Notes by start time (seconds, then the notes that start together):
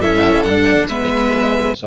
0.00 C#4 E4 A4 E5
0.43 D4 F#5
0.88 G#3 B3 B4 E5